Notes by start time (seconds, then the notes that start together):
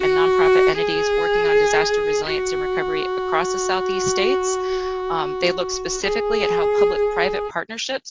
0.00 F#4
0.74 G#4
2.27 F#4
6.03 G#4